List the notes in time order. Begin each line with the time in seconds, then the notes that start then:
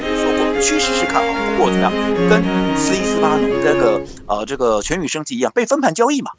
0.00 C4 D#4 G#4 D#5
0.52 C#4 F5
0.80 C4
1.08 A#3 A#4
1.37 G#3
1.60 F#3 D#5
1.88 G#3 C4 G#4
2.15 F3 C#4 C#5
2.43 F#3 A#4 D#5
2.68 D#3
2.97 G#3 C4 G#4
3.50 C#3 F4 C#5